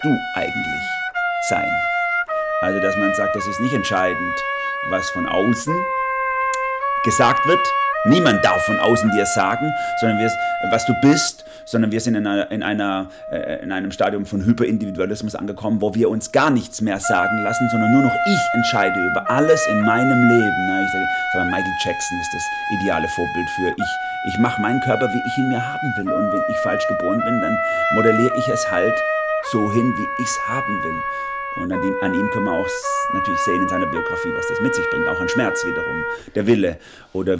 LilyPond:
\new Staff \with { instrumentName = "trumpet" } { \time 4/4 \tempo 4 = 53 fis''4 f''4 dis''4 cis''4~ | cis''4 c''4 cis''4 dis''4 | f''2 dis''2~ | dis''2. f''4~ |
f''4 dis''8 f''8 fis''4 gis''4~ | gis''4 fis''2 dis''4 | e''4 dis''4 cis''2 | b'4 cis''4 ais'2 | }